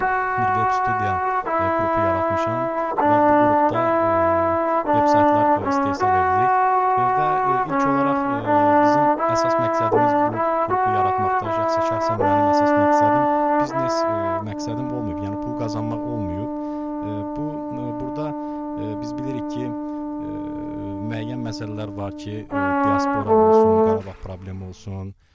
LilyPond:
\new Staff \with { instrumentName = "trombone" } { \time 4/4 \tempo 4 = 80 fis'2 e'2 | d'4 e'4. d'4 cis'8 | fis'2~ fis'16 cis'4 d'8.~ | d'16 e'4 d'8 e'8 fis'4 e'8.~ |
e'16 d'2 e'4 d'8.~ | d'1~ | d'1~ | d'2 cis'4 a4 | }